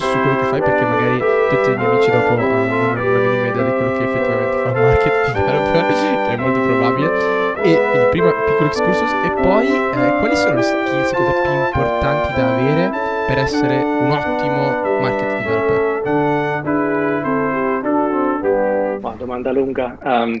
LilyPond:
<<
  \new Staff \with { instrumentName = "trumpet" } { \time 4/4 \tempo 4 = 101 c''4 d''4 e''4 f''4 | e''4 d''4 e''2 | f''4 g''4.~ g''16 e''4 d''16~ | d''8. e''4 c''4 d''4 e''16~ |
e''8. f''4 g''4 a''4 g''16~ | g''4.~ g''16 a''4 fis''4~ fis''16~ | fis''4 e''2 fis''4 | b'4 c''4 a'4 g'4 | }
  \new Staff \with { instrumentName = "horn" } { \time 4/4 g'4. a'8 b'4 a'4 | g'8 a'8 b'4 c''2~ | c''4 b'4.~ b'16 g'4 a'16~ | a'8. b'4 a'4. g'8.~ |
g'8. d''4. c''4. d''16~ | d''8. c''8 ais'8 a'2~ a'16 | b'2 a'2 | gis'4 a'8 g'8 fis'4 d'4 | }
  \new Staff \with { instrumentName = "trombone" } { \time 4/4 e'4 d'4 g'4 c'8 d'8 | e'8 f'8 g'2. | a'4 d'4.~ d'16 c'4~ c'16~ | c'8. b4 e'4 d'4~ d'16~ |
d'16 c'4 b8 g'4 f'8 e'8 f'16~ | f'8. e'2 d'4~ d'16~ | d'2 cis'4 d'4 | e'2 d'8 c'8 b4 | }
  \new Staff \with { instrumentName = "tuba" } { \time 4/4 c'4 b4 a8 g8 a8 b8 | c'4 g4 c'4 b4 | a4 g4.~ g16 c'4 fis16~ | fis8. gis4 a4 b4 c'16~ |
c'8. d'4 e'4 f'4 ais16~ | ais8. c'4 cis'4 d'4~ d'16 | b4 g4 a4 d4 | d'4 c'4 d'4 g4 | }
>>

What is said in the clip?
su quello che fai perché magari tutti i miei amici dopo uh, non hanno la minima idea di quello che effettivamente fa un market developer che è molto probabile e quindi prima piccolo excursus e poi eh, quali sono le skill secondo te più importanti da avere per essere un ottimo market developer Ma domanda lunga, um,